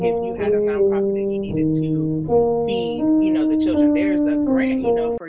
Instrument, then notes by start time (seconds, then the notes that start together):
tuba
0.00 A#3
0.38 G#3
0.75 G3
1.49 D#3
2.28 A#3
2.98 D#4
3.73 D4
4.45 C4
4.83 A#3